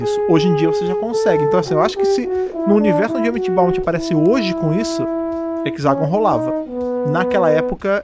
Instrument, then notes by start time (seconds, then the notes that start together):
horn
0.00 G#4
1.10 A4
1.66 F#4
1.95 G4
2.23 F#4
2.53 E4
2.78 D4
3.06 E4
3.31 F#4
3.89 E4
5.82 C#4
6.11 D#4
6.66 B3